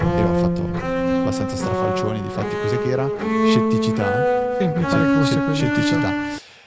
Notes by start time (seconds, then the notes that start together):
0.00 F3
0.80 C4
1.60 F#3
2.41 G#3
3.21 A3
3.97 B3
4.81 C#4
5.59 D4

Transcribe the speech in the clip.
e ho fatto abbastanza strafalcioni, difatti cos'è che era? Scetticità. Sì, mi pare che fosse quello. Scetticità.